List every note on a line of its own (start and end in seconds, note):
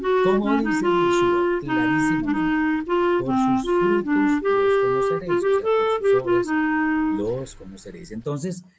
0.00 0.40 F#4
0.41 0.61 C#4
0.62 0.81 D#4
0.81 1.61 F4
1.65 2.24 D#4
2.24 2.32 D4
2.32 2.82 D#4
2.86 3.24 F4
3.24 3.63 C4
3.63 4.03 F4
4.03 4.41 D4
4.41 5.21 G4
5.26 5.41 F4
5.41 5.61 G4
5.62 6.01 A4
6.01 6.21 G4
6.24 6.44 F4
6.44 7.24 D#4